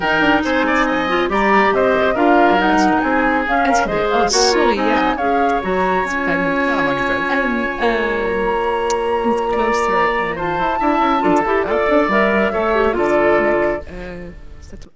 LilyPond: <<
  \new Staff \with { instrumentName = "flute" } { \time 4/4 \tempo 4 = 139 g''4 gis''2 ais''4 | dis''4 f''4 fis''4 gis''4 | f''4 dis''8 f''8 fis''8 ais''8 gis''4 | f''4 ais''4 gis''2~ |
gis''2. ais''4~ | ais''1 | a''2. d''4 | e''2 d''2 | }
  \new Staff \with { instrumentName = "oboe" } { \time 4/4 ais'4 c''8 d''8 dis''4 d''4 | c''4 ais'2 gis'4~ | gis'8 ais'8 c''4 cis''4 dis''4 | cis''1~ |
cis''1~ | cis''2 d''2 | c''4 e''4 a'4 d''4~ | d''4 cis''4 a'2 | }
  \new Staff \with { instrumentName = "clarinet" } { \time 4/4 dis'2~ dis'8 f'8 g'4~ | g'4 f'4 dis'2 | cis'4 gis'4 fis'8 f'8 dis'4 | gis'4 fis'4 f'2~ |
f'1~ | f'1~ | f'4 e'4 f'8 g'8 a'4 | ais'4 a'8 g'8 f'2 | }
  \new Staff \with { instrumentName = "bassoon" } { \time 4/4 dis'8 d'8 c'2 g4 | c'4 d'4 dis'4 c'4 | cis'4 gis4 ais4 c'4 | cis'4 fis4 cis'2~ |
cis'2 ais2~ | ais1 | f'8 e'8 d'8 cis'8 d'8 e'8 f'8 d'8 | g4 a4 d2 | }
>>